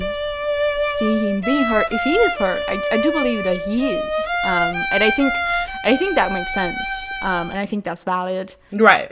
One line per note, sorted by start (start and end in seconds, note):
0.00 1.42 D5
1.42 1.89 E5
1.90 2.36 F5
2.36 3.77 D5
3.79 4.26 D#5
4.26 4.73 F5
4.73 5.19 G5
5.19 5.66 F5
5.66 7.55 G5